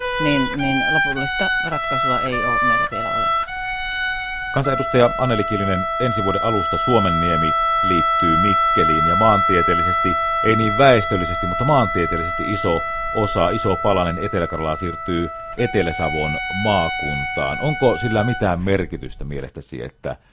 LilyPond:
\new Staff \with { instrumentName = "oboe" } { \time 4/4 \tempo 4 = 104 b'4 g''4 fis''4 e''4 | d''4 e''4 fis''2 | e''1~ | e''1~ |
e''1~ | e''1~ | e''2. fis''4~ | fis''1 | }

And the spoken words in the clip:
niin, niin lopullista ratkaisua ei ole meillä vielä olemassa. Kansanedustaja Anneli Kilinen, ensi vuoden alusta Suomenniemi liittyy Mikkeliin ja maantieteellisesti, ei niin väestöllisesti, mutta maantieteellisesti iso osa, iso palanen Etelä-Karjalaa siirtyy Etelä-Savon maakuntaan. Onko sillä mitään merkitystä mielestäsi, että